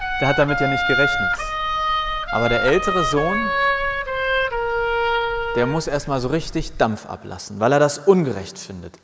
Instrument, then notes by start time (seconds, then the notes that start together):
oboe
0.00 F#5
0.47 F5
1.38 D#5
2.26 F5
2.72 D#5
3.15 C#5
4.05 C5
4.51 A#4